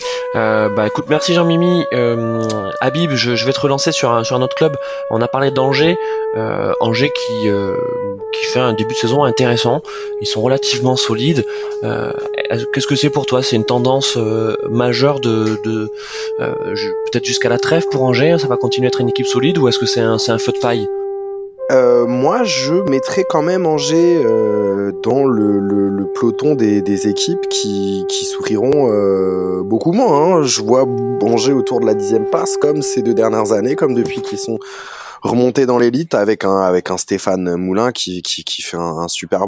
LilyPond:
\new Staff \with { instrumentName = "horn" } { \time 4/4 \tempo 4 = 55 b'4 cis''4 d''4 cis''4~ | cis''4 a'4 b'4. a'8~ | a'4 gis'2.~ | gis'2~ gis'8. a'4 g'16~ |
g'2.~ g'8. c''16~ | c''4.~ c''16 b'4 g'4~ g'16~ | g'2.~ g'8 fis'8 | g'1 | }